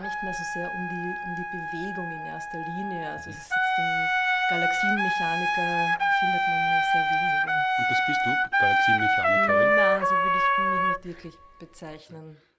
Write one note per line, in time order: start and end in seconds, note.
0.00 3.50 G#5
3.50 4.97 F#5
4.97 5.97 G#5
5.99 7.47 G5
7.47 8.47 F#5
8.51 8.99 G5
8.99 9.24 F#5
9.24 9.48 E5
9.48 9.98 D5
10.01 11.01 C#5